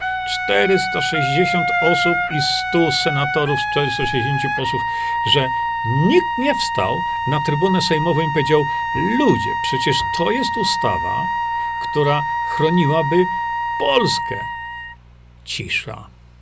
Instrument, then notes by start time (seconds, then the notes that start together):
trumpet
0.00 F#5
1.13 F5
2.30 F#5
3.46 G#5
4.62 A#5